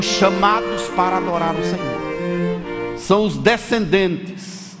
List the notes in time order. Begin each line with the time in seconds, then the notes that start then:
0.00 A3 F4 C5 F5
0.45 A#3 A#4 D5
0.88 D4 F4 A#4
1.12 G#3
1.32 G3 D#4 A#4 D#5
1.53 F3 F4 A4
1.74 D#3 G4 A#4 D5
1.98 C5
2.16 F3 F4
2.39 A4
2.51 D#4
2.61 A#2 D4 F4 A#4